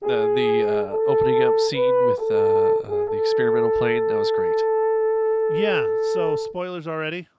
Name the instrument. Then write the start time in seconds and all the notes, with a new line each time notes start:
horn
0.02 G#4
0.90 A4
1.73 B4
2.18 A4
2.87 G#4
3.07 A4